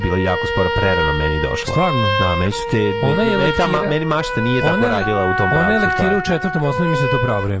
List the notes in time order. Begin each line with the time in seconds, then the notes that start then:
0.00 A#4
1.66 C5
2.50 A#4
4.19 B4
4.99 F#4
6.63 B4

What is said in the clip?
bila jako sporo prerano meni došla. Stvarno? Da, meni su te Ona je meni, ta, meni mašta nije tako je- radila u tom pravcu. Ona je lektira u četvrtom osnovi, mislim da to pravo vreme.